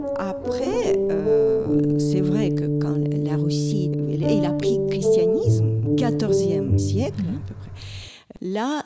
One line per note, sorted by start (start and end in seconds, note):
0.00 0.41 C#4
0.44 0.60 B3
0.60 0.70 C4
0.72 0.82 B3
0.85 1.23 G3
1.23 1.64 A3
1.65 4.20 D3
4.22 4.61 D4
4.61 5.01 G3
5.01 5.42 A3
5.44 5.83 A2
5.83 6.24 D3
6.25 6.66 G3
6.68 7.09 G2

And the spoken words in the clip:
après, euh, c'est vrai que quand la Russie, il a pris christianisme, 14e siècle mhm. à peu près, là